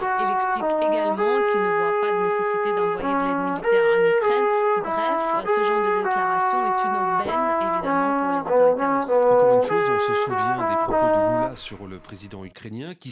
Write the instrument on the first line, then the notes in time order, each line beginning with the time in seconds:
trombone
0.00 F#4
0.61 D#4
1.17 G#4
3.01 C#4
3.63 A#4
4.21 G#4
4.83 E4
5.45 G#4
6.04 F#4
7.28 E4
7.83 C#4
8.48 B3
8.76 C#4
9.07 B3
9.68 G#4
10.29 F#4
10.58 E4
10.91 D#4